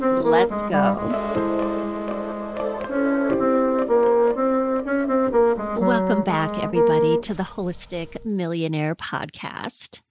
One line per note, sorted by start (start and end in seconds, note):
0.00 0.23 C4
0.23 0.47 A#3
0.49 0.71 G#3
0.71 0.95 G3
0.95 2.87 G#3
2.87 3.36 C#4
3.38 3.87 C4
3.88 4.34 A#3
4.34 4.83 C4
4.85 5.07 C#4
5.07 5.31 C4
5.31 5.55 A#3
5.56 5.79 G#3
5.79 6.26 F#3
6.26 6.73 G#3
6.73 7.21 A#3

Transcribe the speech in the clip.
Let's go. Welcome back, everybody, to the Holistic Millionaire Podcast.